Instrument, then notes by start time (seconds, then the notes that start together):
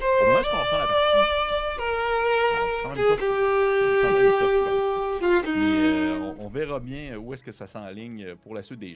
violin
0.00 C5
0.43 D5
1.77 A#4
2.95 G#4
3.19 G4
5.20 F4
5.44 D#4